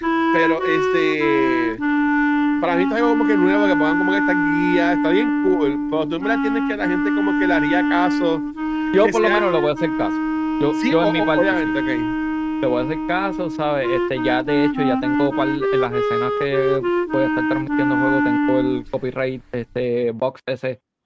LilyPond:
\new Staff \with { instrumentName = "clarinet" } { \time 4/4 \tempo 4 = 102 e'4 fis'4 e'4 d'4~ | d'8 cis'8 d'2.~ | d'2~ d'8 cis'4 d'8~ | d'2~ d'8 dis'4 f'8~ |
f'8 dis'2.~ dis'8~ | dis'2.~ dis'8 f'8 | dis'8 d'8 c'8 d'8 dis'8 g'8 gis'4 | g'8 f'8 dis'4 d'2 | }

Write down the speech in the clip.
Pero este, para mí esto es algo como que nuevo, que pongan como que esta guía, está bien cool, pero tú me la tienes que la gente como que le haría caso. Yo por lo menos le voy a hacer caso. Yo, yo en mi parte. Obviamente, sí. Le voy a hacer caso, ¿sabes? Este, ya de hecho, ya tengo en las escenas que voy a estar transmitiendo el juego, tengo el copyright, este box ese